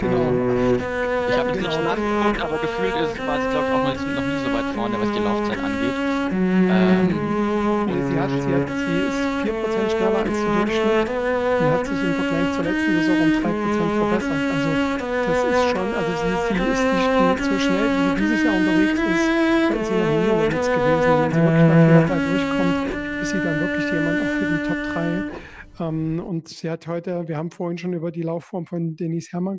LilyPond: \new Staff \with { instrumentName = "cello" } { \time 4/4 \tempo 4 = 76 b,4 b4 ais8 gis8 ais4 | c'4 cis'4 gis4 cis'4 | fis4 gis4 cis4 cis'4 | a4 gis8 a8 b4 cis'4 |
dis'4 gis4 cis'4 b4 | ais4 c'4 cis'4 dis'4 | e'4 a4 b4 e4 | cis'4 d'2. | }